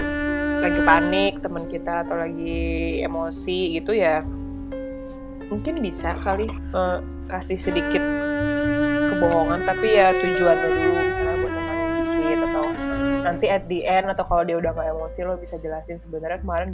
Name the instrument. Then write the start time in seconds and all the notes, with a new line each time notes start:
cello
0.00 D4
1.26 C#4
7.64 D4
9.55 F#4
11.47 E4
12.76 C#4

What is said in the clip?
lagi panik teman kita atau lagi emosi gitu ya mungkin bisa kali uh, kasih sedikit kebohongan tapi ya tujuannya dulu misalnya buat nenangin dikit atau nanti at the end atau kalau dia udah nggak emosi lo bisa jelasin sebenarnya kemarin